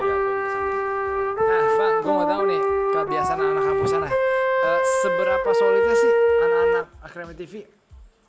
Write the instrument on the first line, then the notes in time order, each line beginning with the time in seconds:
trombone
0.00 G4
1.36 A4
2.04 D4
2.38 G4
3.06 F#4
3.37 G4
4.09 C5
5.45 A#4